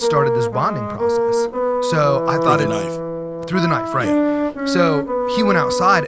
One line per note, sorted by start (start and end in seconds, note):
0.00 0.50 A#3
0.51 0.98 G#3
0.98 1.48 A#3
1.52 2.00 B3
2.00 3.51 E3
3.51 4.02 E4
4.02 4.52 D4
4.54 5.05 C#4
5.06 6.06 B3